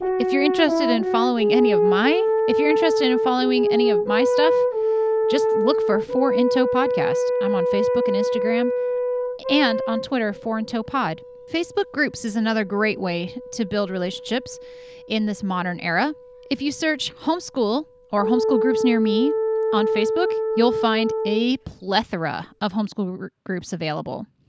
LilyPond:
\new Staff \with { instrumentName = "horn" } { \time 4/4 \tempo 4 = 89 fis'4 e'8 fis'8 gis'4 a'4~ | a'4 gis'4 b'4 a'4~ | a'4 b'2.~ | b'2 c''4 b'4~ |
b'1~ | b'1~ | b'2. a'4~ | a'1 | }